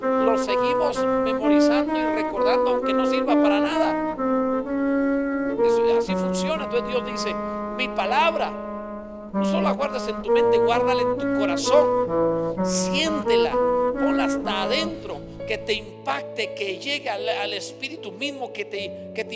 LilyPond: \new Staff \with { instrumentName = "bassoon" } { \time 4/4 \tempo 4 = 129 c'4 b4 c'4 d'4 | dis'4 b4 c'4 d'4 | dis'4 c'4 cis'2 | ais4 fis4 gis2~ |
gis1 | g4 gis4 ais4 b4 | cis'4 b4 e4 fis4 | gis8 ais8 b4 cis'4 gis4 | }